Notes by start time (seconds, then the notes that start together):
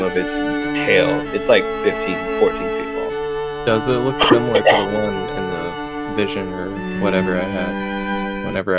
0.00 D4 A4 F#5
0.64 D3
1.24 A3 C#4 E5
3.08 D3 D4 F#5
6.74 F#3 A5
7.34 G3 B4 G5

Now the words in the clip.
of its tail. It's like 15, 14 feet long. Does it look similar to the one in the vision or whatever I had? Whenever